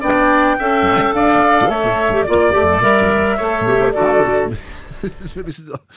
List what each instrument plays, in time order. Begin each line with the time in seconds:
0.00 bassoon B3, clarinet D4, oboe D5, flute G5
0.58 bassoon C#4, clarinet A4, oboe E5
1.13 bassoon D4, oboe D5, flute F5
1.69 bassoon A3, oboe C#5, flute E5
2.12 clarinet G4
2.22 bassoon A#3, clarinet F4, flute D5, oboe D5
2.51 bassoon A3, clarinet G4
2.69 clarinet A4
2.81 bassoon G3, clarinet A#4, flute E5
3.36 bassoon A3, clarinet A4, oboe C#5
3.66 clarinet G4
3.91 bassoon D3, clarinet F#4, oboe A4, flute D5